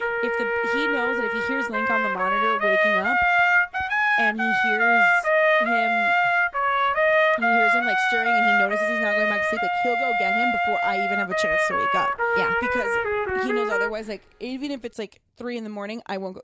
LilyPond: \new Staff \with { instrumentName = "trumpet" } { \time 4/4 \tempo 4 = 138 ais'1 | c''4 cis''4 dis''4 f''4~ | f''8 fis''8 gis''4 fis''4 f''4 | dis''4 f''2 cis''4 |
dis''4 f''4 fis''4 f''4 | dis''2 f''2~ | f''2 dis''4 cis''4 | ais'4 b'8 ais'8 gis'8 fis'8 gis'8 ais'8 | }